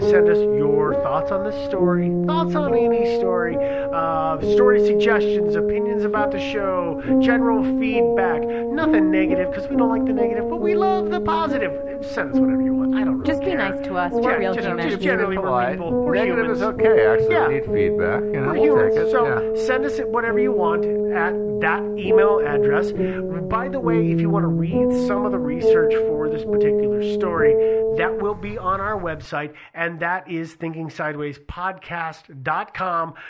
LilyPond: \new Staff \with { instrumentName = "tuba" } { \time 4/4 \tempo 4 = 68 gis4 cis'4 f4 ais4 | cis'4 gis2 cis'4 | c'4 ais4 dis'8 cis'8 c'8 ais8 | gis4 cis'4 c'4 cis'4 |
ais4 fis4 b4 a4 | gis4 a2 gis4~ | gis4 a8 gis8 fis4 e4 | b4 a4 gis4 a4 | }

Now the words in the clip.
send us your thoughts on this story, thoughts on any story, uh, story suggestions, opinions about the show, general feedback. Nothing negative because we don't like the negative, but we love the positive. Send us whatever you want. I don't really Just be nice to us. We're Yeah, real just, humans. Just generally, we're polite. people. We're Negative humans. is okay. Actually, Yeah. we need feedback. You know, We're we'll humans. take it. So yeah. send us whatever you want at that email address. By the way, if you want to read some of the research for this particular story, that will be on our website, and that is thinkingsidewayspodcast.com.